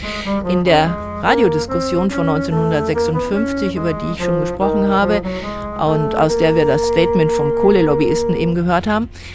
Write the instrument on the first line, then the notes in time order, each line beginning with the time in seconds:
bassoon
0.02 G#3
0.25 G3
0.43 F3
0.64 C#3
0.84 G#3
1.25 A#3
1.67 C4
2.09 C#4
2.50 A3
2.94 A#3
3.12 B3
3.31 C#4
3.75 G#3
4.18 F3
4.58 D#3
5.00 F3
5.23 F#3
5.41 G#3
5.86 A3
6.27 A#3